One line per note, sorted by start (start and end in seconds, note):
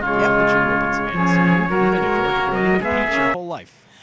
0.00 1.12 C#3
0.00 1.12 G#3
0.00 1.11 F4
0.00 2.53 C#5
1.12 1.68 F3
1.12 1.69 C#4
1.12 1.69 G#4
1.69 1.98 F#3
1.69 2.80 F#4
1.69 2.80 A#4
1.98 2.25 G#3
2.25 2.51 A#3
2.51 2.79 F#3
2.51 2.81 D#5
2.80 3.07 G#3
2.80 3.08 B3
2.80 3.34 G#4
2.80 3.34 E5
3.07 3.34 A#3
3.07 3.34 C#4